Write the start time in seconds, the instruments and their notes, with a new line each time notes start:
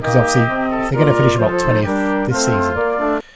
0.00 bassoon D#3, clarinet A#3, oboe G4, flute D#5
0.45 bassoon C3, clarinet C4
0.70 oboe A4
0.92 bassoon A#2, clarinet F4, oboe A#4, flute D5
1.38 bassoon F3, oboe A4, flute C5
1.62 clarinet D#4
1.82 bassoon G3, clarinet D4, oboe G4, flute A#4
2.29 bassoon A3, clarinet C4, oboe F4, flute C5
2.73 clarinet A#3, bassoon A#3, flute D5
2.98 bassoon A3, clarinet D4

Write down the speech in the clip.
Because obviously, if they're going to finish about 20th this season,